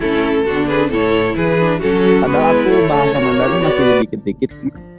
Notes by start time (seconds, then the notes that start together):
0.00 A3 C#4 E4 A4
0.44 D3 D4 F#4
0.67 G#4 B4
0.89 A2 E4 A4 C#5
1.35 E3 G#4 B4
1.60 D4
1.79 F#3 C#4 F#4 A4
2.23 G#3 B3 B4
2.48 E4
2.67 A3 C#5
2.93 C#4 A4
3.15 A#3 F#4 C#5
3.40 G4
3.58 B3 F#4 D5
3.83 B4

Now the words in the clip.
Bangga nih. Padahal aku bahasa Mandarin masih dikit-dikit.